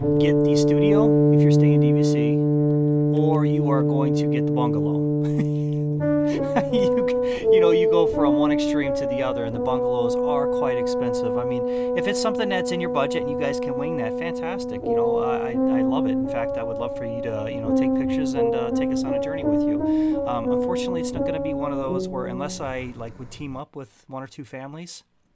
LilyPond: \new Staff \with { instrumentName = "tuba" } { \time 4/4 \tempo 4 = 85 d1~ | d1~ | d8 d'8 cis'8 b4 a4 d'8~ | d'8 cis'4 b2~ b8~ |
b1~ | b4 ais4 c'4 cis'4~ | cis'4 c'4 ais8 c'8 cis'8 d'8 | dis'8 cis'8 b4 cis'4 fis4 | }